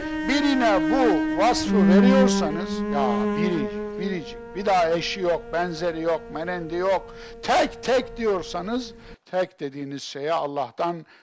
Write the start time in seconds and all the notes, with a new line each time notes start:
0.00 D#4
1.66 G3
2.49 G#3
4.14 A#3